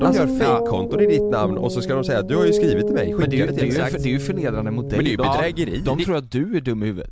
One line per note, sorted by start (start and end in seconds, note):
0.00 0.43 C4
0.43 0.89 A#3
0.91 1.38 G#3
1.40 2.29 F#3
2.29 3.21 G#3
3.22 5.06 C#3